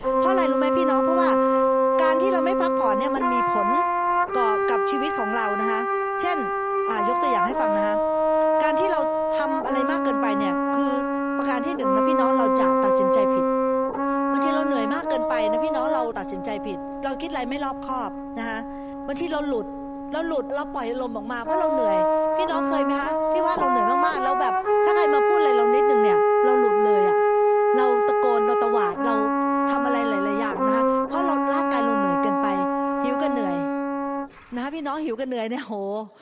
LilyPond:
\new Staff \with { instrumentName = "trombone" } { \time 4/4 \tempo 4 = 56 c'2. f'4 | g'2~ g'8 f'8 dis'4~ | dis'4 cis'2 c'4~ | c'4 cis'4 dis'4 cis'4~ |
cis'1 | dis'4 cis'8 dis'8 f'8 fis'8 gis'4~ | gis'2. cis'4~ | cis'8 c'8 cis'2. | }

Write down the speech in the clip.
เพราะอะไรรู้ไหมพี่น้องเพราะว่าการที่เราไม่พักผ่อนเนี่ยมันมีผลกับกับชีวิตของเรานะคะเช่นยกตัวอย่างให้ฟังนะคะการที่เราทำอะไรมากเกินไปเนี่ยคือประการที่หนึ่งนะพี่น้องเราจะตัดสินใจผิดบางทีเราเหนื่อยมากเกินไปนะพี่น้องเราตัดสินใจผิด เราคิดอะไรไม่รอบคอบนะคะบางทีเราหลุดเราหลุดเราปล่อยลมออกมาเพราะเราเหนื่อยพี่น้องเคยไหมคะที่ว่าเราเหนื่อยมากๆ แล้วแบบถ้าใครมาพูดอะไรเรานิดนึงเนี่ย เราหลุดเลยอะ่ะเราตะโกนเราตะหวาดเราทำอะไรหลาย ๆ อย่างนะคะเพราะเราร่างกายเราเหนื่อยเกินไปหิวก็เหนื่อยนะพี่น้องหิวก็เหนื่อยเนี่ยโห